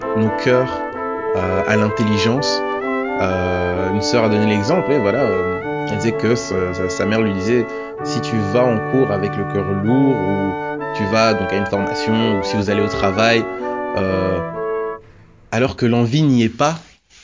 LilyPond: <<
  \new Staff \with { instrumentName = "trumpet" } { \time 4/4 \tempo 4 = 128 a'2. b'4 | c''4 d''4 e''8 f''8 g''4 | fis''2 e''2 | fis''4 e''2.~ |
e''4 d''2.~ | d''4 fis''2 a''4 | g''4 fis''4 e''8 fis''16 g''16 e''4 | fis''8 e''8 d''2 cis''4 | }
  \new Staff \with { instrumentName = "horn" } { \time 4/4 e'2 a'4 b'4 | a'4 g'2 a'4~ | a'4 b'2 a'4~ | a'1~ |
a'1 | fis'4 a'2. | cis''4 a'4 b'4 a'8 g'8 | fis'2 b'4 a'4 | }
  \new Staff \with { instrumentName = "trombone" } { \time 4/4 c'8 d'8 e'8 d'8 e'2~ | e'4 d'4 c'8 d'8 e'4 | d'2. cis'4 | d'4 cis'2.~ |
cis'4 fis'2.~ | fis'4 d'2 e'4~ | e'4 d'2 cis'4~ | cis'4 d'4 e'2 | }
  \new Staff \with { instrumentName = "tuba" } { \time 4/4 a8 b8 c'8 b8 c'8 a8 gis4 | a4 b4 c'4 cis'4 | d'4 b4 g4 a4 | d4 a2.~ |
a4 d2.~ | d2 d'4 cis'4 | a4 d'4 g4 a4 | ais4 b4 e4 a4 | }
>>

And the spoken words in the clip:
nos cœurs euh, à l'intelligence. Euh, une sœur a donné l'exemple, oui, voilà. elle disait que sa, mère lui disait si tu vas en cours avec le cœur lourd ou tu vas donc à une formation ou si vous allez au travail alors que l'envie n'y est pas